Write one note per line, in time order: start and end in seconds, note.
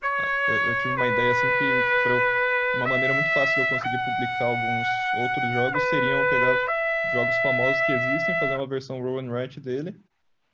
0.02 0.97 C#5
0.97 2.85 B4
2.85 3.80 E5
3.83 5.74 F#5
5.74 6.67 B4
6.67 8.58 E5